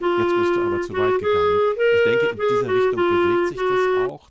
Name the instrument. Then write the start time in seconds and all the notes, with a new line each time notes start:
clarinet
0.01 F4
0.91 F#4
1.20 G#4
1.75 A#4
2.37 G#4
2.65 F#4
2.94 F4
3.54 F#4